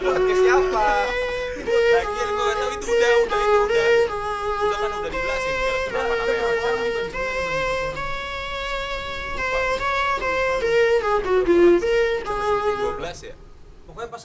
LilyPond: \new Staff \with { instrumentName = "viola" } { \time 4/4 \tempo 4 = 147 fis'2 b'2 | ais'4 gis'2 ais'4 | gis'4 ais'4 gis'2~ | gis'8 c''2 ais'4.~ |
ais'4. c''2 cis''8~ | cis''2. c''4 | cis''4 c''4 ais'4 gis'8 fis'8 | f'4 ais'4 gis'2 | }